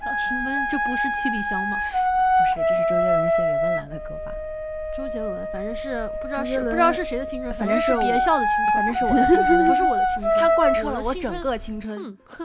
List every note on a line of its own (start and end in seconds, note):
0.00 1.91 G#5
1.91 2.54 F#5
2.55 3.82 E5
3.82 7.64 D#5
7.64 7.95 E5
7.95 8.27 F#5
8.28 8.92 G#5
8.92 10.20 F#5
10.21 10.85 E5